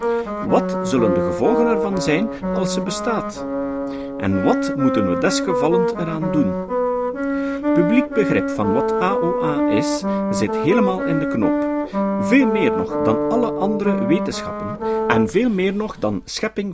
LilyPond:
\new Staff \with { instrumentName = "bassoon" } { \time 4/4 \tempo 4 = 126 ais8 gis8 fis4 f4 dis4 | cis4 fis4 gis4 cis4~ | cis4 cis'4 c'4 cis'8 b8 | ais8 gis8 fis4 b4 cis'4 |
d'4 cis'4 a4 b4 | d'4 g4 a8 b8 cis'4 | d'4 g4 a4 d4~ | d4 g4 gis4 a4 | }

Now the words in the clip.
Wat zullen de gevolgen ervan zijn als ze bestaat? En wat moeten we desgevallend eraan doen? Publiek begrip van wat AOA is, zit helemaal in de knoop. Veel meer nog dan alle andere wetenschappen en veel meer nog dan schepping